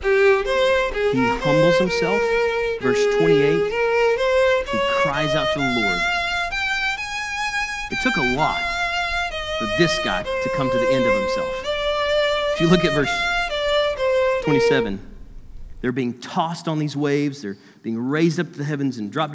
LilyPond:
\new Staff \with { instrumentName = "violin" } { \time 4/4 \tempo 4 = 129 g'4 c''4 gis'8 ais'8 c''4 | ais'2 gis'2 | ais'4 c''4 cis''4 dis''4 | f''2 g''4 gis''4~ |
gis''4 g''4 f''2 | dis''2 c''2~ | c''4 d''2 dis''4 | f''4 d''4 c''4 ais'4 | }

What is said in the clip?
He humbles himself. Verse 28, he cries out to the Lord. It took a lot for this guy to come to the end of himself. If you look at verse 27, they're being tossed on these waves, they're being raised up to the heavens and dropped